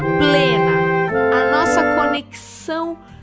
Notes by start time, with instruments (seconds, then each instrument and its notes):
0.00 tuba E3, horn G4, trumpet C5, clarinet G5
1.07 tuba A3, horn C4, trumpet A4, clarinet F5
1.63 tuba B3, horn D4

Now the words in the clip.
plena, a nossa conexão